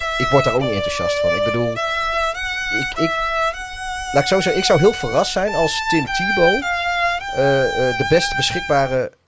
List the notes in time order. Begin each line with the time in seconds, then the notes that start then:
0.00 E5
0.60 D5
1.75 E5
2.34 F#5
2.95 E5
3.53 F#5
5.46 A5
6.06 G5
6.62 F5
7.20 G5